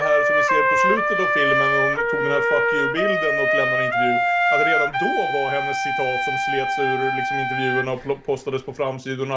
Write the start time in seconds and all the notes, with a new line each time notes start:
0.00 D5
0.48 C5
0.96 D5
1.97 A#4
2.96 D#5
3.91 F5
4.93 G5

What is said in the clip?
här som vi ser på slutet av filmen. Hon tog den här fuck you-bilden och lämnade en intervju. Att redan då var hennes citat som slets ur liksom, intervjuerna och postades på framsidorna